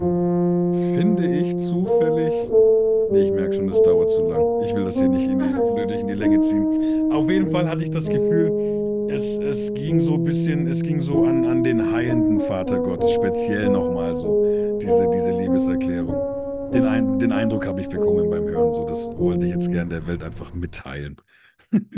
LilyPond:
\new Staff \with { instrumentName = "tuba" } { \time 4/4 \tempo 4 = 97 f2. ais4 | a4 g4 a4 ais4 | c'4 ais4 dis'2 | dis4 gis2. |
e2 e'4. dis'8 | cis'8 b8 ais4 b4 gis4 | ais4 c'4 cis'4 c'4 | cis'4 gis4 ais4 f4 | }